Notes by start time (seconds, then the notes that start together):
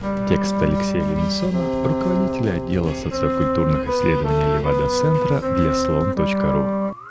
0.02 G3
1.51 C3
3.10 C4
3.85 B3
4.23 A3
4.62 B3
5.40 C4
6.15 G3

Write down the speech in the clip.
Текст Алексея Левинсона, руководителя отдела социокультурных исследований Левада-центра для слон.ру.